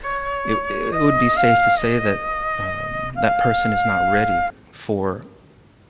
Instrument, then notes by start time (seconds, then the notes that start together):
flute
0.02 C#5
0.91 D#5
1.36 F5
1.77 D#5
3.15 F5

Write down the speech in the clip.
it, it would be safe to say that um, that person is not ready for